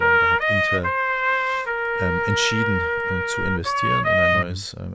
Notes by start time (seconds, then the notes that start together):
0.00 A#4
0.39 D#5
0.83 C5
1.66 A#4
3.64 C#5
4.04 D#5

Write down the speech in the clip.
Da, da hat Intel ähm, entschieden äh, zu investieren in ein mhm. neues, mhm.